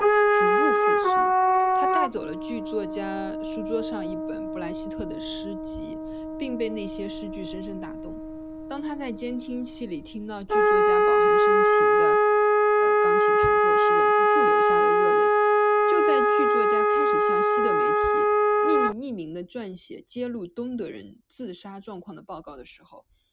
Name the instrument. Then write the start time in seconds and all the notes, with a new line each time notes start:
trombone
0.00 G#4
1.04 F#4
2.09 D#4
10.50 G#4